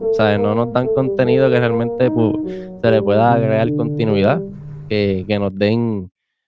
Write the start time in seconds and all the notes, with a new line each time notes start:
0.00 A3
0.35 A#3
0.83 A3
1.02 G3
1.23 A3
1.64 A#3
2.02 D#4
2.43 F#3
2.84 G3
3.27 C3
3.63 D3
4.07 G3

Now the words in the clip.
Sea, no nos dan contenido que realmente pu- se le pueda agregar continuidad, que, que nos den